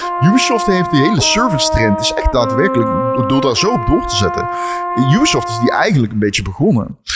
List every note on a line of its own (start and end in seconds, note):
0.00 1.18 F4
1.19 2.36 D#4
2.36 3.53 C4
3.54 5.89 F4